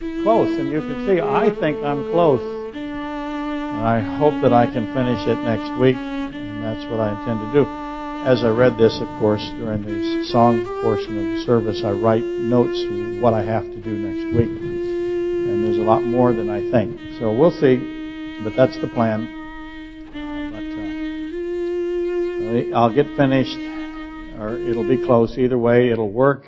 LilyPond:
\new Staff \with { instrumentName = "viola" } { \time 4/4 \tempo 4 = 76 e'4 b8 gis8 a4. d'8~ | d'4 cis'4 d'4. cis'8 | d'1~ | d'8 e'8 f'8 g'8 e'8 f'4.~ |
f'4. e'4 f'4.~ | f'4. dis'2~ dis'8~ | dis'4. d'8 dis'4 f'4~ | f'4 dis'2 f'4 | }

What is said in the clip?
close. And you can see, I think I'm close. And I hope that I can finish it next week. And that's what I intend to do. As I read this, of course, during the song portion of the service, I write notes what I have to do next week and there's a lot more than I think. So we'll see, but that's the plan. Uh, but uh, I'll get finished, or it'll be close. Either way, it'll work.